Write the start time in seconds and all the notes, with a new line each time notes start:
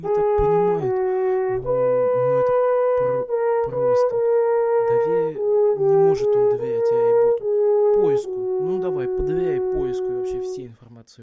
0.03 G#4
0.80 F#4
1.64 B4
3.28 A#4
3.71 B4
4.10 A#4
5.35 G#4
5.75 G4
6.16 G#4
6.58 A#4
7.40 G#4
8.23 F#4